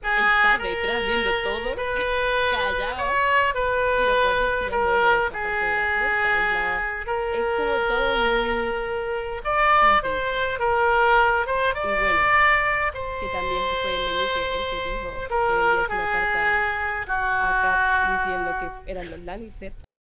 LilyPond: \new Staff \with { instrumentName = "oboe" } { \time 4/4 \tempo 4 = 102 gis'4 ais'2 b'4~ | b'4 cis''4 b'2 | ais'4 gis'2. | ais'1 |
d''4 c''4 ais'4. c''8 | d''2 c''2~ | c''2 ais'4 gis'4~ | gis'4 fis'2. | }